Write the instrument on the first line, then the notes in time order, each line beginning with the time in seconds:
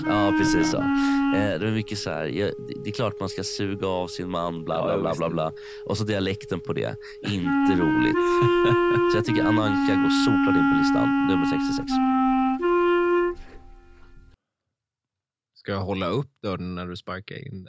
clarinet
0.00 D#4
0.75 C#4
1.47 G#4
7.41 C#4
7.76 D#4
8.13 F4
9.24 D#4
9.61 C#4
11.87 C4
12.59 F4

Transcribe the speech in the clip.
Ja, precis så. Eh, det är mycket så här, ja, det, är klart man ska suga av sin man, bla Ja, bla bla. bla, bla. Och så dialekten på det. Inte roligt. så jag tycker Anna Anka går solklart in på listan, nummer 66. Ska jag hålla upp dörren när du sparkar in?